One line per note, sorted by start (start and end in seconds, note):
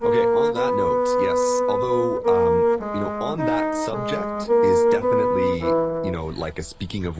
0.00 0.53 A#3
0.53 2.20 B3
2.23 2.78 A#3
2.79 3.34 G#3
3.37 3.91 D#4
3.91 4.46 G#3
4.46 4.99 A#3
4.99 5.55 B3
5.60 6.15 E3